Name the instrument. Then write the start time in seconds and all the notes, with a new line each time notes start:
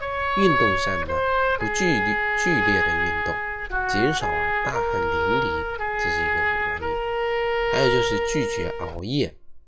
oboe
0.00 C#5
1.07 C5
1.59 G#4
3.70 F#4
4.21 G#4
4.73 A#4
5.78 G#4
6.80 A#4